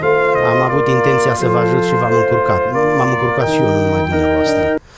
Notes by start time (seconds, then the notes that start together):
0.00 A3 F4 C5 F5
0.35 D#5
0.68 A#3 A#4 D5
1.37 F3 A4 C5
2.05 A3 C5
2.72 A#3 A#4 D5
3.40 D#3 D#4 G5
4.10 D#4 A#4 D#5
4.44 D4
4.60 D#4